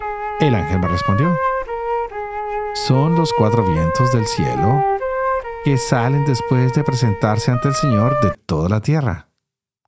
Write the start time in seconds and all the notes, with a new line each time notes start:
0.00 G#4
0.82 C#5
1.22 C5
1.66 A#4
2.10 G#4
2.93 A#4
3.75 C5
4.17 A#4
4.36 G#4
4.56 G4
5.00 C5
5.43 A#4
7.51 D#5
7.91 D5